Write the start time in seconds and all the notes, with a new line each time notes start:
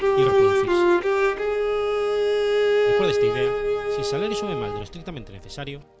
0.00 G4
0.67 F4
1.02 G4
1.38 G#4